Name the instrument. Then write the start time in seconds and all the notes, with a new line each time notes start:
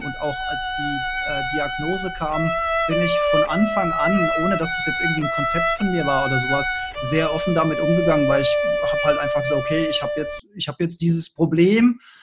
violin
0.00 F#5
2.33 E5
2.90 D5
3.48 E5
4.62 F#5
5.21 E5
5.78 F#5
6.94 D5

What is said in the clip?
Und auch als die äh, Diagnose kam, bin ich von Anfang an, ohne dass es jetzt irgendwie ein Konzept von mir war oder sowas, sehr offen damit umgegangen, weil ich habe halt einfach gesagt, okay, ich habe jetzt, ich habe jetzt dieses Problem